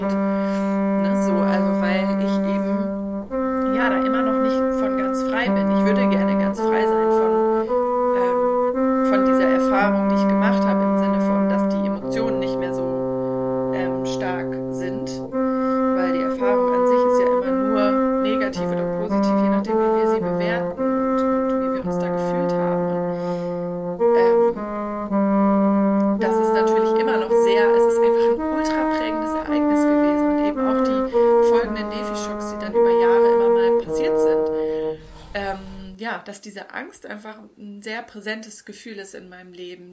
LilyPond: \new Staff \with { instrumentName = "bassoon" } { \time 4/4 \tempo 4 = 55 g2. c'4~ | c'4 g4 a4 b4 | c'4 g2 c4~ | c2 c'4 b4 |
c'4 f8 g8 a8 f8 c'4 | f2 ais8 gis8 g4 | a4 ais4 dis'4 d'4 | c'8 ais8 gis4 ais4 dis4 | }